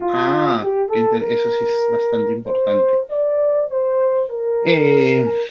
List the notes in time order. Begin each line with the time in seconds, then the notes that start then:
0.00 F4
0.62 G4
0.88 A4
1.19 A#4
2.45 C5
3.09 D5
3.70 C5
4.29 A#4